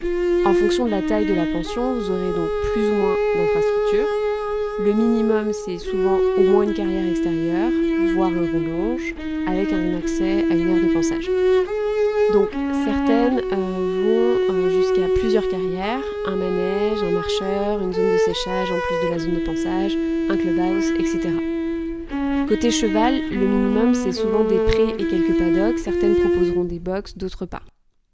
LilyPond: \new Staff \with { instrumentName = "viola" } { \time 4/4 \tempo 4 = 72 f'4 dis'4 gis'2~ | gis'2. fis'4 | e'2. dis'4 | e'4. fis'8 gis'4 cis'4 |
fis'2. gis'4~ | gis'4. a'8 b'4 e'4~ | e'2~ e'8 cis'8 dis'4 | b4 a4 e'4 f'4 | }